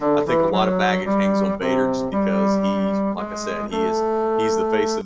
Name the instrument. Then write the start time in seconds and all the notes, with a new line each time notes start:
bassoon
0.00 D3
0.25 E3
0.51 F#3
1.05 G3
1.59 C3
2.11 G3
3.16 G#3
3.71 A3